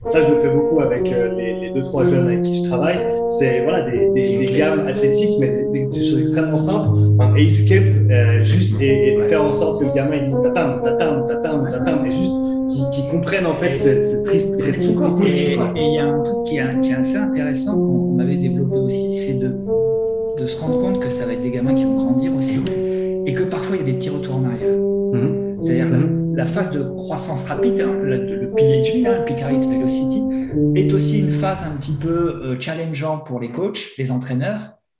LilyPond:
\new Staff \with { instrumentName = "tuba" } { \time 4/4 \tempo 4 = 61 ais4 fis4 f4 ais4 | g4 gis4 dis4 gis,4~ | gis,4 gis4 cis'8 b8 ais4 | c'4 cis'4 gis8 g8 f4 |
ais4 c'4 f4 g4 | a4 b4 c'4 fis4~ | fis4 g4 e4 fis4 | g4 a8 ais8 c'4 d4 | }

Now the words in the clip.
Ça, je le fais beaucoup avec euh, les, les, deux, trois jeunes avec qui je travaille. C'est voilà, des, des, gammes athlétiques, mais des, choses extrêmement simples. Un escape, euh, juste, et, faire en sorte que le gamin il dise tatam, tatam, tatam, tatam, et juste qui, comprennent en fait ce, triste Et il y a un truc qui est, qui est assez intéressant qu'on avait développé aussi, c'est de de se rendre compte que ça va être des gamins qui vont grandir aussi eh et, que parfois il y a des petits retours en arrière. Mm-hmm. C'est-à-dire mm-hmm. la, phase de croissance rapide, hein, le, PHV, hein, Peak Height Velocity, est aussi une phase un petit peu euh, challengeant pour les coachs, les entraîneurs,